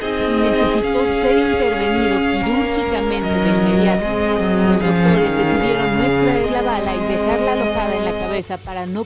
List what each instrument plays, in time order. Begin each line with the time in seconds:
0.00 cello C4, viola D#4, violin G#4 D#5
0.81 viola C#4, cello C#4, violin F5
2.40 cello A#3, violin A#4
3.22 cello F#3, violin D#5
4.00 cello G#3, viola C4, violin G#4
4.40 cello F#3
4.80 cello F3, viola C#4, violin F5
5.19 cello D#3
5.62 cello C#3
6.41 cello G#3, viola C4, violin D#5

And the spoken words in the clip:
y necesitó ser intervenido quirúrgicamente de inmediato. Los doctores decidieron no extraer la bala y dejarla alojada en la cabeza para no